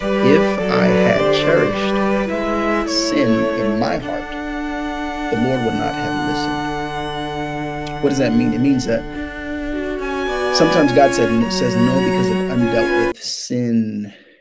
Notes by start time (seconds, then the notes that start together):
0.00 G3 G4 B4 D5
0.58 F#3 A4
0.84 B4
1.13 D3 G4 C5
1.43 F#4
1.71 G3 G4 B4
2.26 G#3 E4 E5
2.85 A3 A4 C#5
4.00 D4 F#5
5.70 D3
9.15 D4
9.72 F#4
9.99 C#4 G#5
10.27 B3 D5
10.84 C#4 F4 C#5
11.40 F#3 A#5
11.46 F#4
12.55 C#4 F4 G#5
12.87 B4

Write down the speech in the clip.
if i had cherished sin in my heart, the Lord would not have listened. What does that mean? It means that sometimes God said, says no because of undealt with sin